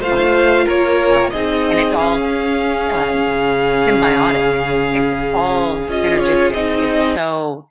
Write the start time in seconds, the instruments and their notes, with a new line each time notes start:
0.00 cello A3, viola F4, violin C5 F5
0.64 cello A#3, violin A#4 C#5
1.30 cello C4, viola D#4, violin G#4 D#5
1.97 cello C#4, viola C#4, violin F5
3.27 cello C#3
5.87 cello C#4, viola F4, violin D#5
6.19 violin C#5
6.53 cello C4, viola D#4, violin D#5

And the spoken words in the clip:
abundant. Um, and it's all um, symbiotic. It's all synergistic. It's so